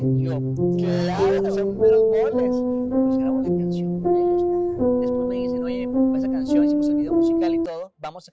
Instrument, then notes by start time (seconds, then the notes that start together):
tuba
0.00 C3
0.57 F3
1.17 G3
1.78 A3
2.32 B3
2.91 C4
3.44 F3
4.04 F4
4.78 B3
5.93 C4
6.47 D4
7.10 E4